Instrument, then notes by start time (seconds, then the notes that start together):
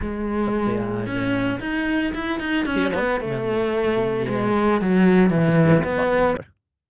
cello
0.01 G#3
1.06 C#4
1.60 D#4
2.14 E4
2.39 D#4
2.65 C#4
2.93 B3
3.20 A3
4.28 G#3
4.81 F#3
5.30 E3
5.83 B3